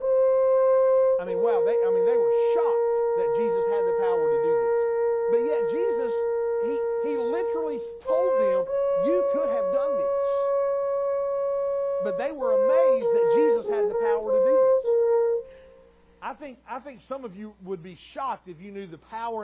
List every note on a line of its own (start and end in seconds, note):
0.00 1.24 C5
1.26 8.04 A#4
8.04 8.66 C5
8.66 12.37 C#5
12.39 13.01 C5
13.01 13.63 A#4
13.64 13.91 G#4
13.91 14.22 A#4
14.26 14.84 C5
14.84 15.46 A#4